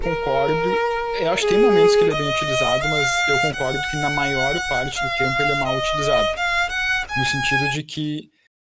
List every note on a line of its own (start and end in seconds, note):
0.02 1.41 A#4
1.41 2.10 G#4
2.10 2.81 D#5
2.81 3.51 F5
3.52 4.93 F#5
4.95 5.65 F5
5.65 6.35 D#5
6.36 6.69 F5
6.69 7.04 F#5
7.08 7.76 G#5